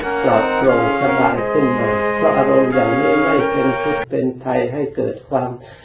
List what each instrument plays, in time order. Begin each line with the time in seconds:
0.00 cello A#3, trombone C#4, saxophone A#4, trumpet F#5
0.31 cello C4, trombone D#4
0.67 cello C#4, trombone F4, saxophone G#4, trumpet F5
1.00 trombone F#4, saxophone A#4
1.34 cello G#3, trombone G#4, saxophone C5, trumpet D#5
2.71 cello C#4, saxophone C#5, trumpet F5
3.38 trombone A#4, trumpet G5
3.51 cello A#3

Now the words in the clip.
ปลอดโปร่งสบายขึ้นมา เพราะอารมณ์อย่างนี้ไม่เป็นพิษเป็นภัยให้เกิดความ